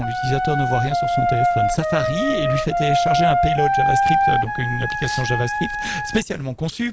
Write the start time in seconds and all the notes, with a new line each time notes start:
0.00 F#5
0.89 F5
1.77 D#5
2.69 F5
3.56 G5
4.45 G#5